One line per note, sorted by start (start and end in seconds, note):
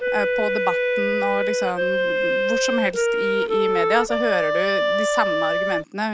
0.00 1.74 B4
1.74 2.90 C5
2.93 3.47 A#4
3.47 4.06 A4
4.08 5.83 D5